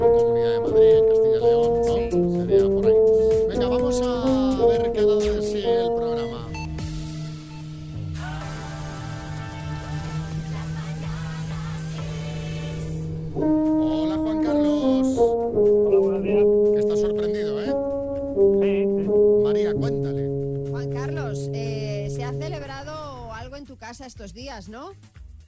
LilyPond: \new Staff \with { instrumentName = "tuba" } { \time 4/4 \tempo 4 = 85 ais4 a4 ais4 f8 g8 | a4 b4 c'8 ais8 gis4 | ais4 dis2.~ | dis1~ |
dis2. dis'4~ | dis'8 d'8 c'8 ais8 gis8 g8 gis4~ | gis4 cis'4 g4 gis4 | cis1 | }